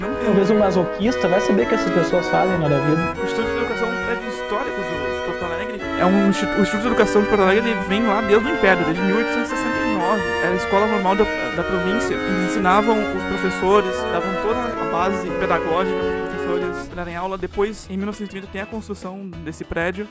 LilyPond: <<
  \new Staff \with { instrumentName = "violin" } { \time 4/4 \tempo 4 = 114 gis'2 dis''4 e''4 | fis''4 gis''4 fis''2 | dis''2. e''4 | fis''4 g''2 e''4 |
f''4 g''4 a''4 ais''4 | f''4 fis''4 dis''4 fis''4 | f''4 fis''4 dis''4 e''8 dis''8 | cis''4 b'4 a'4 gis'4 | }
  \new Staff \with { instrumentName = "trumpet" } { \time 4/4 dis'2 b'4 a'8 gis'8 | fis'4 e'4 fis'8 gis'8 ais'4 | b'2. a'4~ | a'4 g'4 b'4 c''4~ |
c''4 ais'4 c''4 d''4~ | d''4 dis''4 ais'4 gis'4~ | gis'4 ais'4 fis'4 e'4~ | e'8 fis'8 gis'4 fis'4. f'8 | }
  \new Staff \with { instrumentName = "cello" } { \time 4/4 b2 fis'4 e'4 | b2 cis'4 fis'4~ | fis'2. e'4 | d'2 g'2 |
c'4 d'4 dis'4 f'4 | ais'2 fis'4 dis'4 | cis'2 b2 | cis'1 | }
  \new Staff \with { instrumentName = "bassoon" } { \time 4/4 gis2 b4 cis'4 | dis'4 e'4 ais4 fis4 | b2. cis'4 | d'4 b4 g4 c'4 |
a4 ais4 c'4 ais4~ | ais4 dis'4. cis'8 c'4 | cis'8 cis8 fis4 b8 a8 gis4 | a4 f4 fis4 cis4 | }
>>